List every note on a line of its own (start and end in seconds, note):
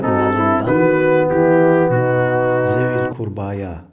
0.00 0.62 C4
0.00 0.33 D#4
0.00 0.34 F#4
0.00 0.64 A4
0.34 0.65 E4
0.34 0.64 E4
0.64 1.28 D#3
0.64 3.13 B3
0.64 1.27 F#4
0.64 1.29 B4
1.28 1.89 E3
1.28 1.90 E4
1.28 1.90 G4
1.89 3.13 B2
1.89 3.13 D#4
1.89 3.13 F#4